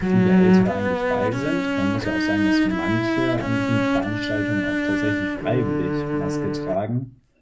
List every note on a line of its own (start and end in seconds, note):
0.01 0.66 F#3
0.66 1.32 B3
1.32 1.99 C#4
2.04 2.70 D#4
2.70 3.37 E4
3.41 4.03 C#4
4.03 5.37 D4
5.41 6.75 D3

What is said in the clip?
viele Ältere eigentlich bei sind. Man muss ja auch sagen, dass manche an diesen Veranstaltungen auch tatsächlich freiwillig Maske tragen,